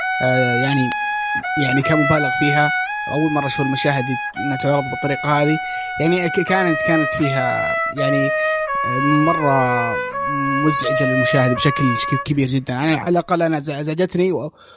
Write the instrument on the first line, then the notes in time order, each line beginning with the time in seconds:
trumpet
0.00 F#5
0.68 G#5
1.43 F#5
1.82 E5
2.17 F#5
2.87 G#5
4.35 F#5
6.47 D#5
7.21 E5
7.97 D#5
8.67 C#5
9.39 B4
10.12 C#5
10.83 D#5
11.55 C#5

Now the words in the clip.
آه، يعني يعني كان مبالغ فيها. أول مرة أشوف المشاهد إنها تعرض بالطريقة هذه. يعني كانت كانت فيها يعني مرة مزعجة للمشاهد بشكل كبير جدا. أنا على الأقل أنا ز- ازعجتني و-